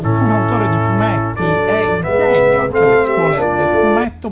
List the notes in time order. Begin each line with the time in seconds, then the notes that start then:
0.00 A2 C#4 E4 A4
1.35 F#3 D4 A4 D5
2.01 G#3 B3 B4 E5
2.71 A3 C4 A4 F5
3.04 G4 E5
3.35 A#3 D4 F4
3.41 D5
3.72 A3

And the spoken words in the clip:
un autore di fumetti e insegno anche alle scuole del fumetto.